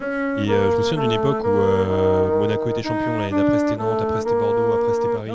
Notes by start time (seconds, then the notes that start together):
0.00 C#4
0.47 A#3
0.95 A3
1.42 A#3
1.86 D#3
2.83 D#4
3.30 D4
3.77 A3
4.24 A#3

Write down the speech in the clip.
Et euh, je me souviens d'une époque où euh, Monaco était champion, l'année d'après c'était Nantes, après c'était Bordeaux, après c'était Paris.